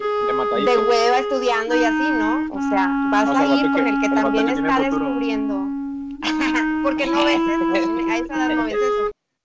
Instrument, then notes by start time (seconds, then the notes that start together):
clarinet
0.00 G#4
1.67 D#4
2.52 C#4
6.21 D#4
7.03 E4
8.28 D#4
8.70 G#4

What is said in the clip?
de, hueva estudiando y así, ¿no? O sea, vas a ir con el que también está descubriendo. Porque no ves eso, a esa edad no ves eso.